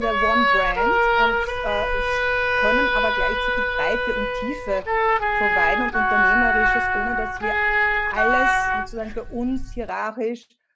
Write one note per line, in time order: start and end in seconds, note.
0.00 0.74 C#5
0.75 1.46 A#4
1.46 4.80 B4
4.85 5.20 A4
5.20 5.92 G#4
5.92 7.40 F#4
7.40 8.14 G#4
8.15 8.89 F#4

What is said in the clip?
der One Brand und äh, können aber gleichzeitig Breite und Tiefe providen und Unternehmerisches, ohne dass wir alles sozusagen bei uns hierarchisch